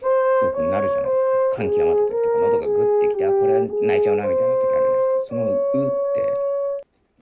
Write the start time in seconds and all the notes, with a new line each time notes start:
0.01 C5
0.53 C#5
1.04 C5
1.58 G#4
2.09 A#4
2.62 G#4
3.14 G4
3.68 G#4
4.21 C5
5.29 C#5